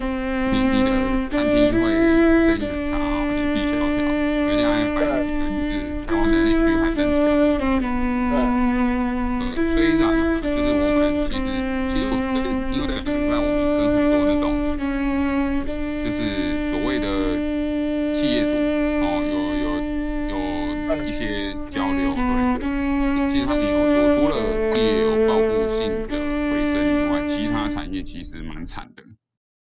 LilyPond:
\new Staff \with { instrumentName = "viola" } { \time 4/4 \tempo 4 = 69 c'4. d'8 e'4 d'4~ | d'2. e'4 | d'8. c'16 b2 e'4 | d'4 c'2 d'4~ |
d'4 cis'4 d'2~ | d'1~ | d'4 cis'8 b8 cis'4 d'4 | a2 d'2 | }